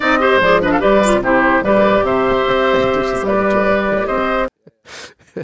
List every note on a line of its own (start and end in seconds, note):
0.00 0.39 C4
0.00 0.19 D#4
0.00 0.18 D5
0.00 0.41 D#5
0.19 0.40 G4
0.19 0.61 C5
0.39 0.80 F3
0.39 0.62 G#4
0.39 0.61 D5
0.62 0.80 D4
0.62 0.71 B4
0.62 0.71 D#5
0.71 0.79 A4
0.71 0.81 F5
0.79 1.21 G3
0.79 1.01 G4
0.79 1.20 B4
0.79 1.22 D5
1.04 1.23 F4
1.21 1.62 C3
1.21 1.64 E4
1.21 1.64 G4
1.21 1.65 C5
1.62 2.02 G3
1.62 4.48 G4
1.62 2.05 B4
1.62 2.04 D5
2.02 2.43 C3
2.02 3.27 C5
2.02 3.27 E5
2.45 3.22 C4
3.22 4.04 G3
3.22 4.07 B4
3.22 4.06 D5
4.06 4.48 C4
4.06 4.48 C5
4.06 4.47 D#5